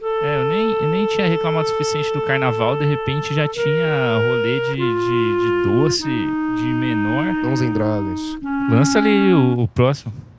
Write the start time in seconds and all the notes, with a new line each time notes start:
0.00 A4
3.55 A#4
4.77 F4
5.98 D#4
8.41 C#4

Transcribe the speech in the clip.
É, eu nem, eu nem tinha reclamado o suficiente do carnaval, de repente já tinha rolê de, de, de doce, de menor. Não usem drogas. Lança ali o, o próximo.